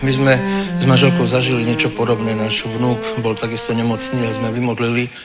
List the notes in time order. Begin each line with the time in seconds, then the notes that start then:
0.01 G#3
0.33 G3
0.65 F3
1.32 D#3
1.92 G#3
2.61 A3
3.24 A#3
3.89 C4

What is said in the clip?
My sme s manželkou zažili niečo podobné. Náš vnúk bol takisto nemocný a sme vymodlili.